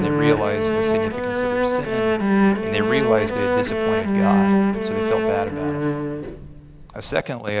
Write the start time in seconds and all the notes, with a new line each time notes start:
0.00 D3
0.38 A3
1.11 B3
1.84 A3
2.20 G3
2.56 A3
3.29 B3
3.68 A3
4.03 G3
4.74 A3
5.49 D3